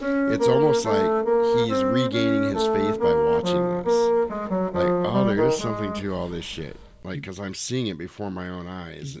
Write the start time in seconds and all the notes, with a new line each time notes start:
0.00 C#4
0.38 A#3
0.83 A3
1.24 A#3
1.68 C4
2.11 C#4
2.53 A3
2.99 A#3
3.42 F3
3.83 A#3
4.29 G#3
4.49 F#3
4.73 F3
5.11 G3
5.36 D#3
5.58 G#3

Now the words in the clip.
it's almost like he's regaining his faith by watching this. Like, oh, there is something to all this shit. Like, because I'm seeing it before my own eyes.